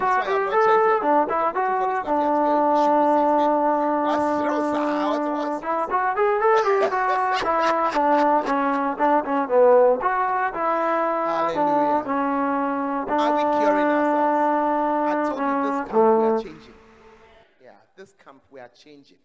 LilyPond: \new Staff \with { instrumentName = "trombone" } { \time 4/4 \tempo 4 = 117 fis'8 g'8 a'4 d'8 e'8 fis'4 | d'1~ | d'2. e'8 fis'8 | gis'8 a'8 g'8 fis'4 e'4 d'8~ |
d'8 cis'4 d'8 cis'8 b4 fis'8~ | fis'8 e'2 d'4 cis'8~ | cis'4. d'2~ d'8~ | d'2 cis'4 a4 | }